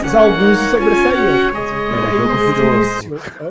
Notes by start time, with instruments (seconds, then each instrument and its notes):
0.00 cello A#3, viola C#4, oboe F#5
0.06 trumpet C#5
0.38 viola D#4
0.78 cello C#4, viola F4, oboe G#5
1.13 viola F#4, oboe F#5
1.51 cello G#3, viola G#4, oboe D#5
2.27 trumpet C5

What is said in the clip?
alguns se sobressaíam. Com certeza. É, o jogo virou.